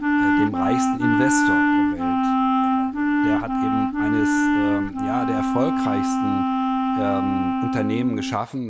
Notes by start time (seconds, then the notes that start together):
0.00 D4
0.50 C4
0.98 D4
1.96 C4
2.93 D4
3.45 C4
3.92 D4
4.93 C4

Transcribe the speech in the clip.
äh, dem reichsten Investor der Welt. Der hat eben eines ähm, ja der erfolgreichsten ähm, Unternehmen geschaffen,